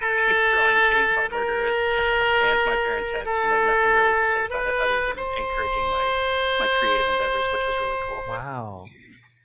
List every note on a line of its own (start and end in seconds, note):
0.01 1.30 A4
1.31 3.24 A#4
3.25 4.50 A4
4.50 5.14 B4
5.16 8.39 C5